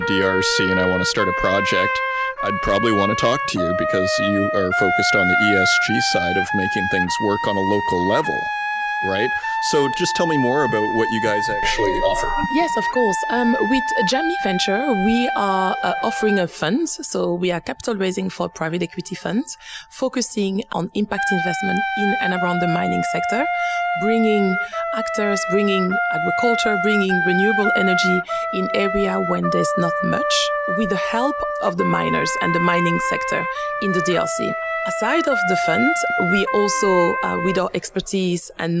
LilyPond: \new Staff \with { instrumentName = "trumpet" } { \time 4/4 \tempo 4 = 51 ais'4 c''4 cis''4 dis''4 | f''4 g''8 gis''8 ais''4 gis''4 | a''2 ais''4 a''4 | g''2 a''2~ |
a''2 g''4 f''4~ | f''4 e''4 f''4 g''8 f''8 | e''4 d''2 c''4~ | c''8 d''8 e''4 f''4 c''4 | }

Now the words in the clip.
DRC and I want to start a project, I'd probably want to talk to you because you are focused on the ESG side of making things work on a local level right? So just tell me more about what you guys actually offer. Yes, of course. Um, with Jamii Venture, we are uh, offering a fund. So we are capital raising for private equity funds, focusing on impact investment in and around the mining sector, bringing actors, bringing agriculture, bringing renewable energy in area when there's not much with the help of the miners and the mining sector in the DRC. Aside of the fund, we also, uh, with our expertise and